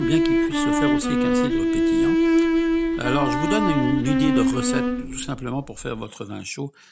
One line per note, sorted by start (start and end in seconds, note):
0.00 0.50 E4
0.51 1.01 D4
1.02 1.49 B3
1.49 3.00 E4
3.03 4.03 D4
4.05 4.53 C4
4.53 5.04 B3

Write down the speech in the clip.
bien qu'il puisse se faire aussi avec un cidre pétillant. Alors, je vous donne une idée de recette tout simplement pour faire votre vin chaud